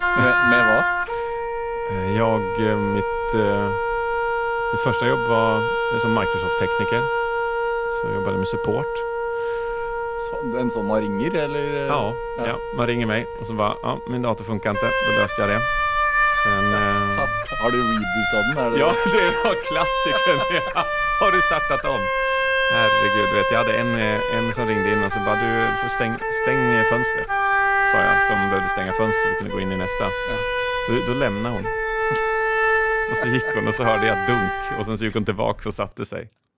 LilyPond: \new Staff \with { instrumentName = "oboe" } { \time 4/4 \tempo 4 = 55 f'4 ais'2.~ | ais'1~ | ais'1~ | ais'4. c''8 d''2 |
dis''8 f''8 ais'4 c''4 d''4 | c''2 b'8 a'8 g'4 | a'4 g'4. a'8 b'4~ | b'4 a'2 g'4 | }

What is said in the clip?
Med, med hva? Eh, Jag, eh, mitt, mitt första jobb var som Microsoft-tekniker. Så jag jobbade med support. Så, en sånn man ringer, eller? Ja, Ja. ja. man ringer mig och så bara, ja, min dator funkar inte. Då löste jag det. Sen... eh, Ta, ta, har du reboota den? Er det Ja, det var klassikern. Ja. Har du startat om? Herregud, vet, jag hade en, eh, en som ringde in och så bara, du, du får stäng, stäng fönstret. Sa jag, för man behövde stänga fönstret så vi kunde gå in i nästa. Ja. Då, då lämnade hon. Och så gick hon och så hörde jag dunk och sen så gick hon tillbaka och satte sig.